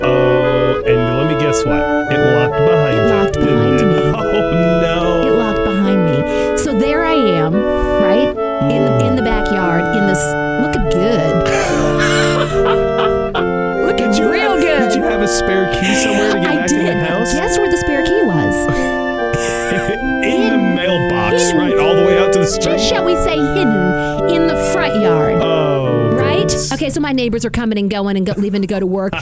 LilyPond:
<<
  \new Staff \with { instrumentName = "clarinet" } { \time 4/4 \tempo 4 = 72 b'4 cis''4 fis''4 e''4 | d''4 e''4 cis''4 b'4 | a'4 d''4 e''4 fis''4~ | fis''4 e''4 d''4 e''4 |
f''2 g''2 | a''2. g''4~ | g''4 a''4 d''4 e''4 | fis''4 e''2 d''4 | }
  \new Staff \with { instrumentName = "clarinet" } { \time 4/4 fis'8 gis'8 a'4. d''8 cis''4 | a'4 b'4 a'4. gis'8 | a'4 fis'4 a'2~ | a'4. g'8 f'4 g'4 |
a'8 ais'8 c''4 d''4 c''4~ | c''2 d''2 | c''2 b'4 a'4~ | a'4 b'4 a'8 g'8 fis'4 | }
  \new Staff \with { instrumentName = "horn" } { \time 4/4 d'4 e'4 d'8 a'4 g'8 | fis'4 e'2 d'4 | cis'4 d'4 cis'4 d'4~ | d'4 cis'4 a4 ais4 |
c'4. f'4. e'4 | f'1 | e'4 f'4 g'4 cis'4 | d'2 cis'4 a4 | }
  \new Staff \with { instrumentName = "tuba" } { \time 4/4 b4 a4 d'8 d8 a4 | d4 gis4 a4 b4 | a4 b4 a8 g8 fis8 e8 | d4 a4 d4 g4 |
f8 g8 a4 ais4 c'4 | f4 f'8 e'8 d'8 c'8 ais4 | c'4 f4 g4. fis8 | d4 g4 a4 d4 | }
>>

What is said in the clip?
Oh, and let me guess what? It locked behind me. It you. locked behind it? me. Oh no. It locked behind me. So there I am, right in the in the backyard in this looking good. Looking Did you real have, good. Did you have a spare key somewhere to get I back did. in the house? Guess where the spare key was? in the mailbox, Hidden. right, all the way out to the street. Just shall we say hidden in the front yard. oh, Right? goodness. Okay, so my neighbors are coming and going and go, leaving to go to work.